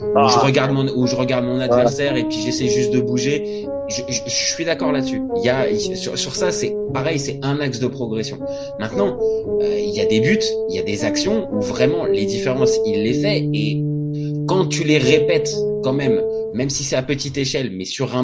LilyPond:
\new Staff \with { instrumentName = "tuba" } { \time 4/4 \tempo 4 = 116 gis2 cis'4. cis8 | dis'4 gis2 cis'4~ | cis'4~ cis'16 c'4 ais8 gis8 fis8.~ | fis16 gis4 cis2~ cis8.~ |
cis16 cis'4 b8 a8 gis4 a8.~ | a4~ a16 d'8 cis'8 b8 a8 g8.~ | g16 a4 d2~ d8.~ | d4 a4 gis4 a4 | }